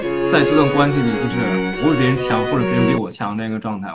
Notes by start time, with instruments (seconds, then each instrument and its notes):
0.00 cello C#3, viola F4, violin G#4 C#5
0.46 cello C#4
0.66 cello B3, viola D#4
0.85 cello A#3, viola C#4, violin F#4 F#5
1.10 violin G#4
1.29 cello F#3, violin A#4
1.73 cello A#3, viola F#4, violin C#5
2.16 cello B3, violin B4 D#5
2.55 cello F#3, violin A#4 C#5
2.77 viola E4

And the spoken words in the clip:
在这段关系里，就是我比别人强或者别人比我强这个状态。